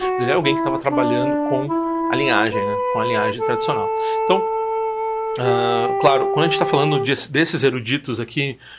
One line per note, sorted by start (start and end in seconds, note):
0.00 0.39 F#4
0.39 0.81 E4
0.87 1.66 D4
1.66 2.49 E4
2.50 3.34 B4
3.37 5.40 A4
5.40 7.06 G4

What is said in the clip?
Ele é alguém que estava trabalhando com a linhagem, né, com a linhagem tradicional. Então, uh, claro, quando a gente está falando de, desses eruditos aqui,